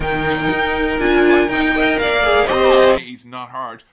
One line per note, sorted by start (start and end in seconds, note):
0.00 0.48 D#3
0.00 0.97 D#4
0.00 1.73 A#4
0.00 1.00 G5
0.50 0.99 D#4
0.99 1.47 D4
0.99 1.49 F4
0.99 1.49 G#5
1.47 1.97 D#4
1.47 1.75 D#4
1.47 1.98 G5
1.74 2.23 A#4
1.74 1.99 D#5
1.98 2.49 A#3
1.98 2.47 D5
1.98 2.46 F5
2.23 2.47 G#4
2.46 2.98 C4
2.46 2.96 G4
2.46 2.96 C5
2.46 2.96 D#5